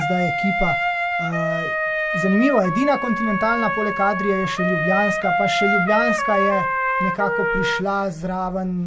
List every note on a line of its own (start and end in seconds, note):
0.00 1.30 F5
1.31 2.62 D#5
2.63 4.57 C#5
4.57 5.22 D#5
5.22 5.86 F5
5.86 6.18 D#5
6.18 6.50 C#5
6.50 7.16 C5
7.19 7.84 A#4